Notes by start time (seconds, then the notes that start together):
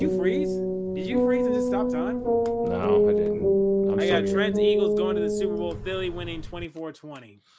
0.00 F#3
1.11 B3
2.24 A#3
2.81 G#3
3.40 G3
4.52 G#3